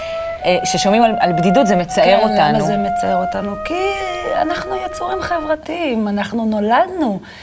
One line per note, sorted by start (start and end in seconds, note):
0.00 0.37 E5
0.38 1.10 F#5
1.10 1.84 F5
1.86 2.60 F#5
2.62 3.34 F5
3.34 5.56 D#5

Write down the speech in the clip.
אה, כששומעים על, על בדידות זה מצער כן, אותנו. למה זה מצער אותנו? כי אנחנו יצורים חברתיים, אנחנו נולדנו